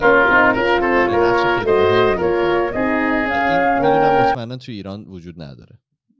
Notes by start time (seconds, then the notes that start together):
0.00 A#3 C#4 F4 A#4
0.28 C4 D#4
0.53 C#4 F4 A#4
0.79 C4 A4 C5
1.06 A#3 A#4 C#5
1.62 A3 F#4 C5 D#5
2.15 A#3 F4 A#4 C#5
2.72 C4 D#4 G#4 D#5
3.25 C#4 F5
3.79 A#3 A#4 G5